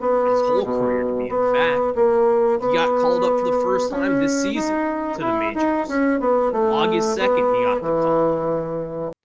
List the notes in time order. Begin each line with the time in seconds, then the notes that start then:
0.00 B3
0.63 B2
1.29 B3
1.95 A#3
2.59 B3
3.89 C#4
4.54 D#4
5.20 E4
5.54 D#4
5.88 C#4
6.20 B3
6.52 A3
7.17 B3
7.81 E3